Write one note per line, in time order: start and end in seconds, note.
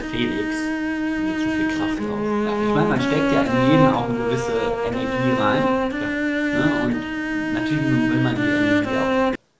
0.00 1.97 D#4
1.98 2.96 G#3
2.97 3.46 C#4
3.46 3.94 C4
3.94 4.93 A#3
4.93 5.91 C4
5.91 6.89 D4
6.92 8.36 D#4
8.36 8.83 D4
8.83 9.33 C4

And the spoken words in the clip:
Felix mir zu viel Kraft auch. Ja, ich meine, man steckt ja in jeden auch eine gewisse Energie rein. Klar. Ne? Und natürlich will man die Energie auch